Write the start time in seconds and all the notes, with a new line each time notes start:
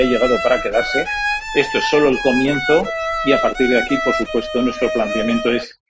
0.00 E5
0.72 F#5
1.05 G#5
1.41 A5
2.12 G#5
2.47 F#5
2.84 E5
3.54 F#5
3.89 E5
4.25 D#5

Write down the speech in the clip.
ha llegado para quedarse. Esto es solo el comienzo y a partir de aquí, por supuesto, nuestro planteamiento es